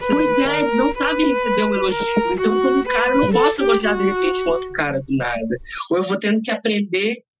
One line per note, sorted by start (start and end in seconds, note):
0.00 0.46 B4
0.46 0.94 A#4
0.95 1.89 B4
1.89 2.37 A#4
2.37 2.85 F#4
2.85 3.32 B4
3.32 3.55 A4
3.59 3.83 G4
3.83 4.78 F#4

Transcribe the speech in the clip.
que Pois isso. é, eles não sabem receber um elogio. Então, como um cara, eu não posso elogiar de repente um outro cara do nada. Ou eu vou tendo que aprender,